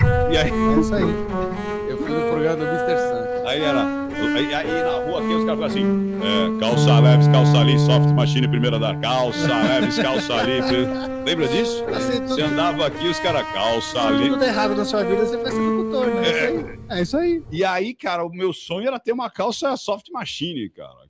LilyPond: \new Staff \with { instrumentName = "double bass" } { \time 4/4 \tempo 4 = 116 b4 a4 gis8 fis8 gis4 | ais4 b2 cis'4 | d'4 b4 a4 g4 | a4 d2.~ |
d2 d'2 | c'2 ais4 c'4 | d'4 dis'2 cis'4 | c'4 ais4 a4 ais4 | }